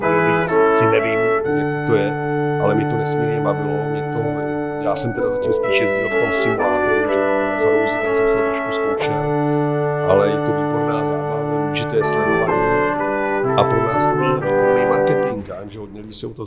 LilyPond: <<
  \new Staff \with { instrumentName = "trumpet" } { \time 4/4 \tempo 4 = 125 b'4 a'4 e''4 fis''4~ | fis''1~ | fis''2.~ fis''8. e''16~ | e''4.~ e''16 d''4 e''4~ e''16~ |
e''2~ e''8. fis''4~ fis''16~ | fis''1~ | fis''4 d''4 c''4 b'4 | a'2 g'2 | }
  \new Staff \with { instrumentName = "horn" } { \time 4/4 gis'4 e'4 a'2~ | a'1~ | a'2~ a'8. b'4~ b'16~ | b'8. a'8 g'8 fis'4 b'4 a'16~ |
a'1~ | a'1~ | a'4 fis'8 g'8 a'4 g'4~ | g'4 fis'4 d'2 | }
  \new Staff \with { instrumentName = "trombone" } { \time 4/4 e'4 cis'2 d'4~ | d'1~ | d'1~ | d'8. cis'4 d'2~ d'16~ |
d'8. cis'2 d'4~ d'16~ | d'1~ | d'4 a4 d'2 | e'4 d'8 c'8 b2 | }
  \new Staff \with { instrumentName = "tuba" } { \time 4/4 e4 a2 d4~ | d1~ | d8. d'4. cis'8 b8 a8 g16~ | g8. a4 b8 a8 g4 a16~ |
a2~ a8. d4~ d16~ | d1~ | d4. e8 fis4 g4 | c4 d4 g2 | }
>>